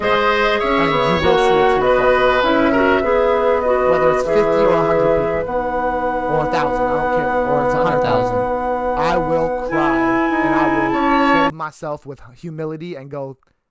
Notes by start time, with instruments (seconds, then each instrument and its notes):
0.00 bassoon G#3, clarinet G#4, oboe C5, flute D#5
0.59 bassoon C#4, oboe C#5, flute E5
0.90 bassoon B3
1.20 bassoon A#3, clarinet F#4, flute F#5
1.79 bassoon B3, oboe B4, flute D#5
2.42 bassoon C#4, clarinet E4, flute E5
2.72 clarinet F#4, oboe A#4
3.01 bassoon B3, clarinet G#4, oboe B4
3.61 clarinet F#4, flute D#5
4.24 bassoon E3, clarinet G#4, flute E5
5.45 bassoon B3, clarinet D#4, flute F#5
9.68 clarinet E4, bassoon E4, flute G#5
10.30 bassoon D#4
10.89 bassoon C#4, oboe C#5, flute A5